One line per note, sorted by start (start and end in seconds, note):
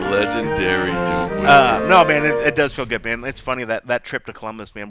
0.00 0.43 A#3
0.00 0.43 D4
0.00 0.85 A#4
0.00 0.42 F5
0.43 0.85 D#3
0.43 0.65 D#4
0.43 0.88 G5
0.65 0.86 D4
0.85 1.27 F3
0.85 1.27 C4
0.85 1.27 A4
0.85 1.28 F5
1.27 1.69 G3
1.27 1.69 G4
1.27 1.69 A#4
1.27 2.12 D#5
1.69 2.13 A3
1.69 2.54 F4
1.75 2.12 C5
2.12 2.56 A#3
2.12 2.54 A#4
2.12 2.55 D5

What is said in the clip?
Legendary Duke whiskey. Uh, no, man, it, it does feel good, man. It's funny that that trip to Columbus, man.